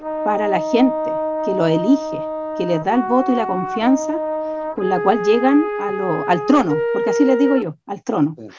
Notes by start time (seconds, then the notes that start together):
0.00 D#4
2.86 F#4
3.81 D#4
4.77 G#4
6.67 A#4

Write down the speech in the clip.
para la gente, que lo elige, que les da el voto y la confianza con la cual llegan a lo, al trono, porque así les digo yo, al trono.